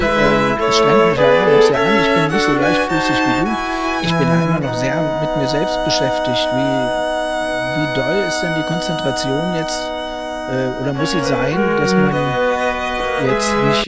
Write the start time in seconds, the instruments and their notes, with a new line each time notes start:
0.00 cello G#3, trombone E4, clarinet B4, violin E5
0.58 cello A3, clarinet A4, violin C#5
1.15 cello B3, trombone G#4, violin B4, clarinet D5
1.45 violin A4
1.73 cello C#4, trombone A4, clarinet C#5, violin E5
2.28 cello D4, trombone F#4, clarinet A4, violin F#5
2.59 clarinet B4, violin G#5
2.88 cello D#4, clarinet C5, violin A5
3.45 cello E4, clarinet B4, violin G#5
4.03 cello E3, trombone E4
4.59 cello B3, trombone D#4, violin F#5
10.94 cello A#3, trombone C#4, clarinet C#5
11.24 clarinet B4
11.51 cello G#3, trombone F#4, clarinet A#4
11.82 cello F#3
12.11 cello B3, clarinet B4, violin D#5
13.01 cello A#3
13.26 cello G#3, trombone G#4, violin E5